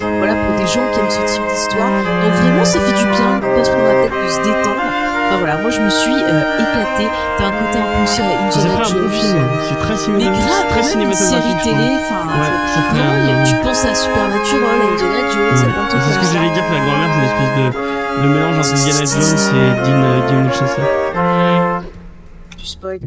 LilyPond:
<<
  \new Staff \with { instrumentName = "violin" } { \time 4/4 \tempo 4 = 88 c''2. d''4~ | d''4 c''4 dis''4 f''4 | g''2. f''4~ | f''8 dis''2~ dis''8 f''4 |
g''2 gis''4 g''4 | gis''2 f''4 fis''4 | gis''2 f''2 | dis''2 cis''4 c''4 | }
  \new Staff \with { instrumentName = "trumpet" } { \time 4/4 gis'2 c''2 | b'4 g'4 c''4. ais'8~ | ais'2 c''2 | ais'1~ |
ais'1 | gis'4 c''4 cis''2 | c''2 gis'2 | ais'4 f'4. g'8 a'4 | }
  \new Staff \with { instrumentName = "trombone" } { \time 4/4 dis'2. gis'4 | g'8 f'8 dis'4 g'4 f'4 | dis'1 | d'4 g'2 d'4 |
dis'2 f'4 dis'4~ | dis'4 gis'2 cis'4 | dis'8. cis'16 dis'4 cis'2~ | cis'4 c'4 cis'8 dis'8 f'4 | }
  \new Staff \with { instrumentName = "cello" } { \time 4/4 gis,4 gis4. g8 f4 | g4 c4 c'4 d'4 | dis'4. d'8 c'8 ais8 gis4 | ais4 dis2 ais4 |
dis'2 d'4 dis'4 | c'4 gis4 cis'4 ais4 | gis2 cis'2 | g4 a4 ais4 f4 | }
>>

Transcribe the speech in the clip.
Voilà pour des gens qui aiment ce type d'histoire. Donc vraiment, ça fait du bien de pas se prendre la tête, de se détendre. Enfin voilà, moi je me suis euh, éclatée. T'as un côté un peu aussi à Ça Indiana ferait un Jones. bon film. euh, C'est très, cinématographique. grave, très même une série cinématographique. je crois. télé. Enfin, Ouais, ça vraiment, un- tu penses à Supernatural, à Indiana Jones, Ouais. à plein de trucs C'est ce que ça. j'allais dire que la grand-mère, c'est une espèce de, de mélange entre Indiana Jones et Dean, euh, Dean Winchester. Du spoil.